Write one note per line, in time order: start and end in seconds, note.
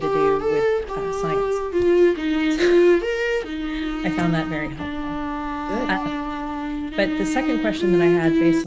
0.01 0.40 G4
0.40 0.83 A4
0.88 1.72 G4
1.72 2.15 F4
2.16 2.58 D#4
2.58 3.01 F4
3.01 3.44 A#4
3.44 4.73 D#4
4.78 6.91 D4
6.91 7.78 D#4
7.79 8.21 F4
8.21 8.64 E4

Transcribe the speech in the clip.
to do with uh, science. So i found that very helpful. Good. Um, but the second question that i had based